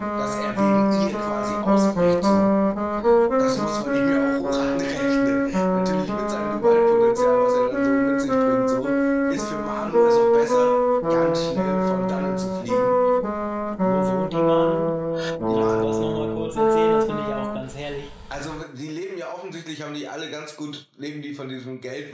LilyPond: \new Staff \with { instrumentName = "bassoon" } { \time 4/4 \tempo 4 = 109 gis4 g4 gis4 g8 f8 | g4 gis8 ais8 c'8 gis8 cis'4 | cis4 cis'4 fis4 gis4 | ais4 b4 cis'4 c'4 |
cis'4 gis4 ais4 b4 | e4 fis2 b4 | gis4 fis4 e2 | a,2 a4 gis4 | }